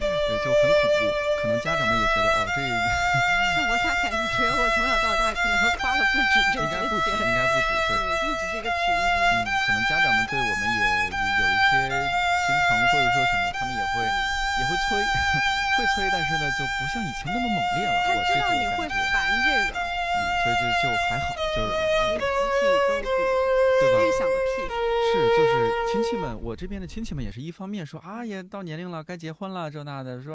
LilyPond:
\new Staff \with { instrumentName = "violin" } { \time 4/4 \tempo 4 = 73 d''2 e''4 f''4~ | f''4 e''4. f''8 g''4 | e''2~ e''8 f''4 g''8~ | g''8 gis''4 g''4 f''4.~ |
f''8 g''2.~ g''8~ | g''4 f''2 g''4 | f''2 dis''4 cis''4 | c''2 ais'2 | }